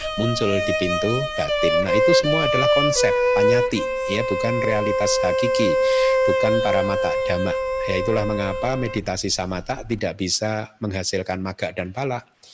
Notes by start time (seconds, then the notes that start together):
0.00 D#5
1.47 D5
1.86 C5
2.23 D5
2.95 B4
3.74 C5